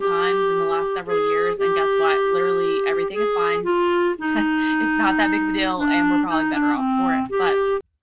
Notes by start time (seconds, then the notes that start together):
0.00 G4
1.06 G#4
1.57 G4
3.12 G#4
3.63 F4
4.18 D#4
5.76 D4
6.27 D#4
6.53 D4
6.75 C4
7.29 G4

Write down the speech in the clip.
times in the last several years and guess what? Literally everything is fine. It's not that big of a deal and we're probably better off for it. But